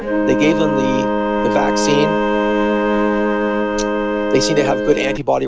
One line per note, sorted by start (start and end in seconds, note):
0.00 5.16 G#3
0.00 5.17 D#4
0.00 5.17 C5
0.00 5.17 G#5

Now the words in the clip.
They gave them the, the vaccine. They seem to have good antibody